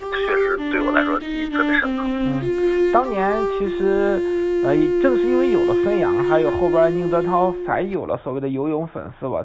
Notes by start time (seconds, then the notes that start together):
0.00 G4
0.58 D4
1.21 D#4
1.51 D4
1.80 C4
2.41 F4
3.04 G4
3.63 F4